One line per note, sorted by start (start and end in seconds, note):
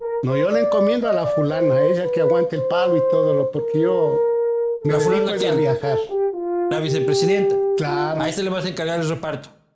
0.00 0.25 A#4
0.27 0.49 C5
0.49 1.00 D5
1.01 1.24 D#5
1.24 1.50 D5
1.50 2.01 C5
2.01 2.52 B4
2.54 3.54 C5
3.54 4.81 A#4
4.81 5.32 A4
5.33 5.81 A#4
5.81 6.07 A4
6.09 6.32 G4
6.32 6.83 F4
6.83 7.85 G4
7.86 8.10 F4
8.10 8.36 D#4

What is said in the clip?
No, yo le encomiendo a la fulana, ella que aguante el palo y todo lo, porque yo me la fulana a viajar. La vicepresidenta. Claro. A este le vas a encargar el reparto.